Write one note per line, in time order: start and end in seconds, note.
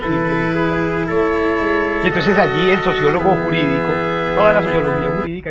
0.00 1.10 E3
0.00 2.10 E4
0.00 0.54 A4
0.00 1.05 B4
0.55 1.06 G#4
1.06 1.59 A3
1.06 3.17 A4
1.06 2.11 C#5
1.59 2.11 G#3
2.10 3.16 F#3
2.10 3.15 F#4
2.10 3.16 D#5
3.16 5.27 E3
3.16 5.27 B3
3.16 5.27 G#4
3.16 5.27 E5